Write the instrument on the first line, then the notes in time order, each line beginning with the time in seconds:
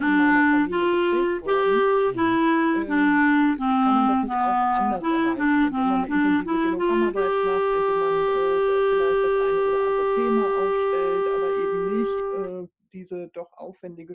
clarinet
0.00 D4
0.69 F4
1.45 G4
2.14 E4
2.86 D4
3.57 C4
4.26 B3
5.00 E4
5.36 D4
5.70 C4
6.07 D4
6.44 E4
6.76 F4
7.13 G4